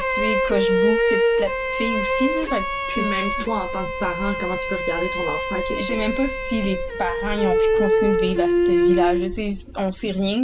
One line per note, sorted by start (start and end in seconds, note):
0.00 0.49 C5
0.49 1.46 A#4
1.46 2.44 C5
2.46 3.45 C#5
3.46 6.89 C5
6.89 7.37 A#4
7.37 8.35 A4
8.35 9.33 F4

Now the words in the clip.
tué Kochbou, le- la petite fille aussi, là. Fait Puis même toi, en tant que parent, comment tu peux regarder ton enfant qui je sais même pas si les parents ils ont pu continuer de vivre à ce village. Tu sais, on sait rien,